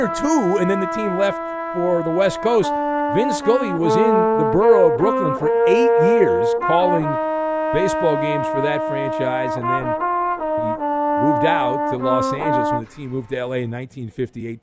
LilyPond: \new Staff \with { instrumentName = "trombone" } { \time 4/4 \tempo 4 = 150 e'1~ | e'2~ e'8 d'4.~ | d'8 cis'4 a2 ais8~ | ais8 c'4 ais2~ ais8~ |
ais8 f'8 d'8 dis'2~ dis'8~ | dis'1 | f'8 dis'8 f'4 dis'4 d'4~ | d'2 c'4 d'4 | }